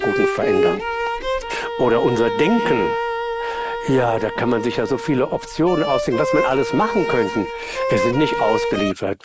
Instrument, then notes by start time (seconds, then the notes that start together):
violin
0.00 G4
0.41 G#4
0.79 A#4
1.22 C5
1.41 A#4
5.66 D5
6.11 C5
6.50 A#4
7.73 C5
8.12 A#4
8.73 D#5